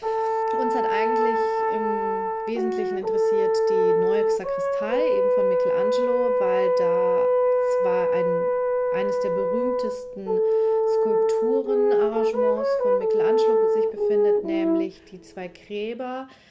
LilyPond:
\new Staff \with { instrumentName = "horn" } { \time 4/4 \tempo 4 = 129 a'1~ | a'4. fis'4 a'4.~ | a'4. cis''4 b'4.~ | b'1~ |
b'1~ | b'2 a'2~ | a'4 gis'4 a'8 b'8 cis''8 b'8 | a'2 gis'4 e'4 | }